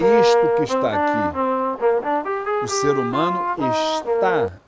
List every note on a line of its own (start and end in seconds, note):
0.00 0.67 A#3
0.67 0.90 C4
0.91 1.33 D4
1.33 1.78 C4
1.80 2.02 A#3
2.03 2.24 D4
2.24 2.45 G4
2.45 2.68 G#4
2.68 3.12 G4
3.12 3.57 F4
3.60 4.04 D#4
4.04 4.48 A#3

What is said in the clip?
isto que está aqui. O ser humano está